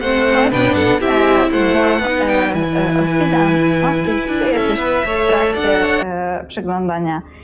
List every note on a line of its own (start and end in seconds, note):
0.00 0.51 A3
0.00 0.50 C4
0.00 0.49 C5
0.00 0.50 F#5
0.49 1.01 B3
0.49 1.00 D4
0.49 0.75 B4
0.49 0.75 G5
0.75 0.99 A4
0.75 1.00 F#5
0.99 1.51 C4
0.99 2.01 E4
0.99 1.50 G4
0.99 1.51 E5
1.50 1.98 A3
1.50 2.01 C5
1.50 2.27 F#5
1.98 2.49 B3
1.98 2.54 D#4
1.98 4.51 B4
2.27 2.52 G5
2.53 4.04 E3
2.53 5.05 E4
2.53 4.54 G#5
4.06 4.28 E4
4.28 4.53 D4
4.51 4.77 C#4
4.51 4.76 A4
4.51 5.55 E5
4.77 5.02 B3
4.77 5.05 B4
5.04 5.55 A3
5.04 6.03 A4
5.04 5.53 C#5
5.53 6.03 D4
5.53 5.78 D5
5.53 6.03 F#5
5.81 6.03 C#5